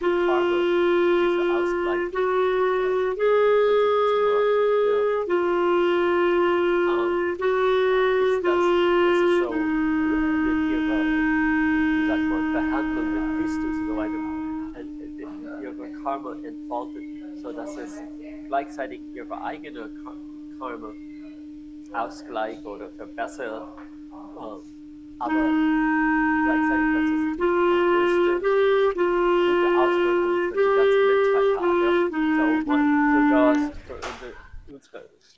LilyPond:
\new Staff \with { instrumentName = "clarinet" } { \time 4/4 \tempo 4 = 57 f'2 fis'4 gis'4~ | gis'4 f'2 fis'4 | f'4 dis'2.~ | dis'2 d'2~ |
d'1~ | d'1 | dis'2 f'4 g'8 f'8~ | f'4 g'4 f'8 dis'8 d'4 | }